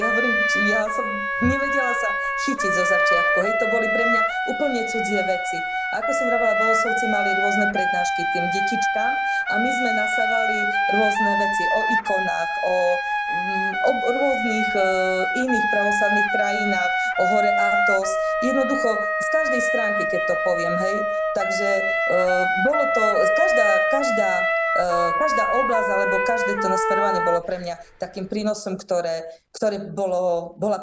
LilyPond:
\new Staff \with { instrumentName = "trumpet" } { \time 4/4 \tempo 4 = 70 d''4 cis''2 d''4 | e''4 fis''2 e''4 | fis''4 g''2 fis''4~ | fis''8 g''8 a''4 gis''2 |
fis''2 gis''4 fis''4 | f''4 dis''2.~ | dis''4 e''4 fis''8 e''8 dis''4 | e''4 cis''4 b'4 a'4 | }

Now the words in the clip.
Ja hovorím, ja som nevedela sa chytiť zo začiatku. Hej, to boli pre mňa úplne cudzie veci. A ako som hovorila, bohoslovci mali rôzne prednášky tým detičkám a my sme nasávali rôzne veci o ikonách, o, mm, o rôznych uh, iných pravoslavných krajinách, o hore Atos. Jednoducho z každej stránky, keď to poviem, hej. Takže uh, bolo to, každá, každá každá oblasť alebo každé to nasmerovanie bolo pre mňa takým prínosom, ktoré, ktoré bolo, bola